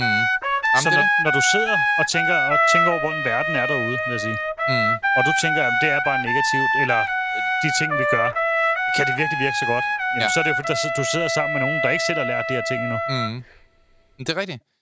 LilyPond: \new Staff \with { instrumentName = "trumpet" } { \time 4/4 \tempo 4 = 144 fis''4 cis''8 a''8 gis''4 fis''4 | gis''4 fis''4 e''4 dis''4~ | dis''2. e''4 | g''4 fis''4. g''8 a''4~ |
a''8 g''8 fis''2 d''4 | e''4 fis''4 gis''2 | fis''4. e''2~ e''8~ | e''1 | }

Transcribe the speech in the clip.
Jamen, så det er når, når, du sidder og tænker, og tænker over, hvordan verden er derude, vil jeg sige, det. Mm. og du tænker, at det er bare negativt, eller øh, de ting, vi gør, kan det virkelig virke så godt? Jamen, Ja. så er det jo fordi, der, du sidder sammen med nogen, der ikke selv har lært de her ting endnu. Mm. Men det er rigtigt.